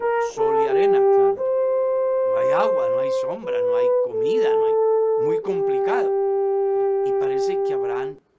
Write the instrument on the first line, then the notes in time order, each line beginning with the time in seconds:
horn
0.00 A#4
0.36 A4
0.68 G4
1.36 C5
3.43 B4
4.10 A4
5.43 G4